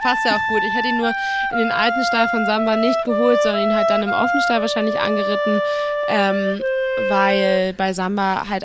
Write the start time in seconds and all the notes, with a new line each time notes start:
0.00 A5
1.01 G5
1.51 F5
2.54 E5
3.06 D5
3.52 E5
4.05 F5
4.53 D5
6.59 C5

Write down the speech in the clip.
passt er auch gut. Ich hätte ihn nur in den alten Stall von Samba nicht geholt, sondern ihn halt dann im offenen Stall wahrscheinlich angeritten. Ähm, weil bei Samba halt